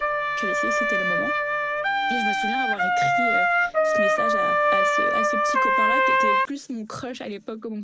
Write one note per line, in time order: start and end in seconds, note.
0.00 1.83 D5
1.83 2.76 G5
2.77 3.70 F5
3.73 4.16 D#5
4.16 5.54 D5
5.54 6.45 C5